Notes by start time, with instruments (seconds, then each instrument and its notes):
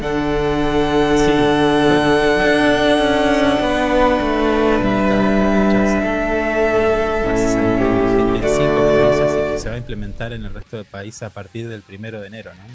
0.00 cello D3, viola D4, violin A4 F#5
2.42 cello D4
2.98 cello C#4
3.59 cello B3, violin B4
4.20 cello A3
4.82 cello G3, violin E5
6.03 cello A3, violin A4
7.22 cello A2, viola C#4
7.78 violin G4
8.39 cello D3, viola A3, violin F#4 D5